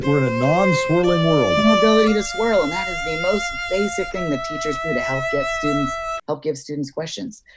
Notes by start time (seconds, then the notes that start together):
0.02 C5
1.03 D5
2.06 F5
4.14 E5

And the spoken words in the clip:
we're in a non-swirling world. No ability to swirl, and that is the most basic thing that teachers do to help get students help give students questions.